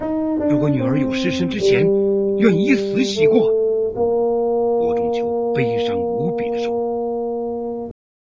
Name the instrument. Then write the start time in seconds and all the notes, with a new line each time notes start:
tuba
0.00 D#4
0.39 D4
0.78 C4
1.59 G3
3.15 A3
3.95 A#3